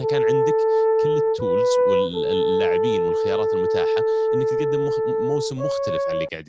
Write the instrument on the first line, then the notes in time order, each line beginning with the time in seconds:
horn
0.00 A4
1.39 B4
2.12 A4
5.57 C#5